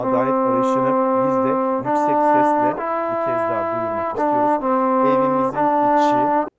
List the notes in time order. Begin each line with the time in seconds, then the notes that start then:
0.00 C4
1.83 D4
2.77 E4
4.17 D4
4.60 C4
5.54 D4